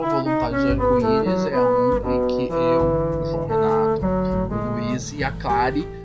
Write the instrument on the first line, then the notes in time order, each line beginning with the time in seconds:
bassoon
0.00 E4
0.24 D#4
0.50 C#4
0.77 B3
1.01 A3
1.24 F#3
1.51 B3
2.02 B2
2.48 E3
3.47 A3
4.01 F#3
4.48 G#3